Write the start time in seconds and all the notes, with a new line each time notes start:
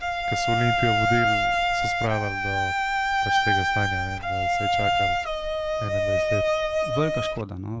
0.00 F5
2.09 G5
4.22 F5
5.25 D#5